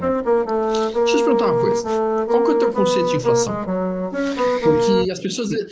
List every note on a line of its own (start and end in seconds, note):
0.00 0.23 C4
0.24 0.45 A#3
0.45 0.91 A3
0.93 1.83 A#3
1.83 2.26 A3
2.26 2.72 A#3
2.73 3.19 B3
3.23 3.46 A#3
3.46 3.65 G#3
3.65 4.11 F#3
4.11 4.34 C#4
4.36 4.59 B3
4.61 5.05 A#3